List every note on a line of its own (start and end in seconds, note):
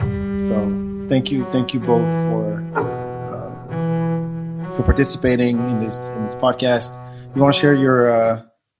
0.00 1.38 G3
1.38 1.84 F#3
1.84 2.77 E3
2.79 3.71 B2
3.71 4.62 E3
4.62 5.54 F#3
5.54 7.36 B2
7.36 8.28 F#3